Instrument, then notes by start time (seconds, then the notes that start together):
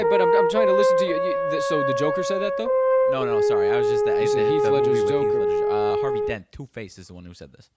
horn
0.00 A#4
0.54 C5
1.06 C#5
2.65 C5
3.18 G#4